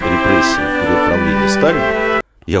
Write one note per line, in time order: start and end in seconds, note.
0.00 0.56 C4
0.00 0.55 E4
0.00 0.83 G4
0.00 0.56 C5
0.55 1.11 B3
0.55 1.11 D4
0.55 1.67 D5
0.84 1.12 A4
1.11 1.66 G3
1.11 2.21 G4
1.11 1.66 B4
1.66 2.21 A3
1.66 1.94 C5
1.66 2.21 E5
1.94 2.21 B4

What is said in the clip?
репрессии в период правления Сталина, я